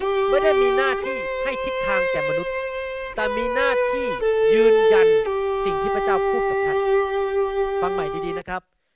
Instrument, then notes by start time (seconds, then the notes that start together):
violin
0.00 G4
1.02 C5
3.17 B4
4.20 A4
5.25 G4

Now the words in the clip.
ไม่ได้มีหน้าที่ให้ทิศทางแก่มนุษย์แต่มีหน้าที่ยืนยันสิ่งที่พระเจ้าพูดกับท่านฟังใหม่ดีๆนะครับ